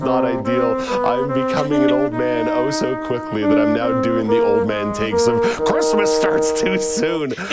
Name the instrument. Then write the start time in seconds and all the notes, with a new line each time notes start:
bassoon
0.00 C3
0.44 C4
0.86 B3
1.28 C4
1.69 D4
2.11 D#4
3.40 D4
3.80 C4
4.27 A#3
4.66 G#3
5.10 A#3
5.57 D#3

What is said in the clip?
not ideal. I'm becoming an old man oh so quickly that I'm now doing the old man takes of Christmas starts too soon.